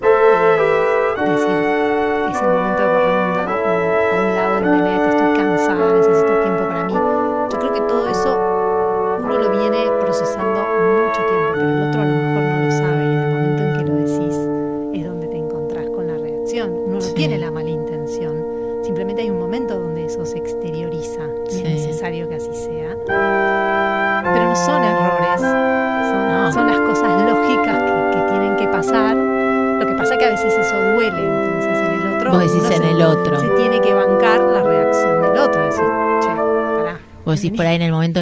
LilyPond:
<<
  \new Staff \with { instrumentName = "trumpet" } { \time 4/4 \tempo 4 = 52 e''4 fis''4 d''4 e''4 | fis''4 e''4 d''2~ | d''4 cis''4 fis''2 | f''1~ |
f''1 | g''4 a''4 g''4 f''4~ | f''4 e''4 f''4 e''4 | d''2 e''8 d''8 c''8 d''8 | }
  \new Staff \with { instrumentName = "horn" } { \time 4/4 c''8 b'8 a'4 b'4 a'4~ | a'2~ a'8 gis'8 a'4 | b'4 a'2.~ | a'4 ais'2.~ |
ais'1~ | ais'4 c''4. ais'8 a'4 | g'2 a'4 e'4 | a'4 g'8 f'8 e'2 | }
  \new Staff \with { instrumentName = "trombone" } { \time 4/4 a'8 g'8 fis'2 e'4 | d'4 cis'4 d'8 e'8 fis'4 | e'2 d'2~ | d'1~ |
d'1 | e'4 f'4 e'4 f'4 | d'4 c'2.~ | c'4 b2 a4 | }
  \new Staff \with { instrumentName = "tuba" } { \time 4/4 a4 d'4 b4 cis'4 | d'4 a4 b4 fis4 | gis4 a4 d2 | d'4 ais2.~ |
ais1 | g4 f4 c'4 d'4 | b4 c'4 a4 g4 | f4 g4 gis4 a4 | }
>>